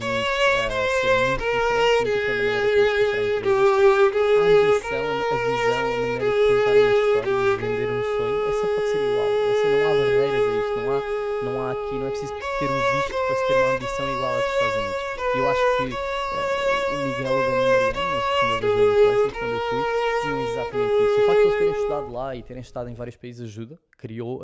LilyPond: \new Staff \with { instrumentName = "violin" } { \time 4/4 \tempo 4 = 87 cis''4 c''4 ais'4 gis'4~ | gis'4 g'4 gis'4 ais'4~ | ais'4 gis'4. g'8 gis'4~ | gis'1~ |
gis'2 cis''4 c''4 | cis''2 b'4 cis''4~ | cis''4 c''4 cis''4 gis'4 | ais'2 gis'2 | }